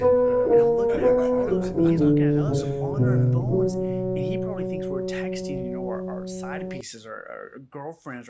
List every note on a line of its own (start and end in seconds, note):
0.00 0.48 B3
0.48 0.98 A#3
1.01 1.49 B3
1.49 1.73 F#3
1.76 1.97 E3
1.97 2.46 D3
2.48 2.97 C#3
2.97 3.47 B2
3.50 6.81 F#3